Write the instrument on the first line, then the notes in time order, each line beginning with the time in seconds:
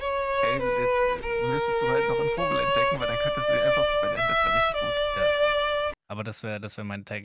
violin
0.00 C#5
0.59 B4
1.22 A#4
2.37 C#5
2.99 D5
4.16 E5
4.73 D5